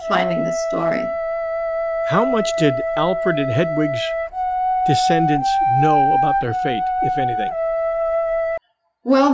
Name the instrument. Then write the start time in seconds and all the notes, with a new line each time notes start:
flute
0.00 E5
4.30 F#5
5.37 G5
6.45 F#5
7.50 E5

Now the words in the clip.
finding the story. How much did Alfred and Hedwig's descendants know about their fate, if anything? Well,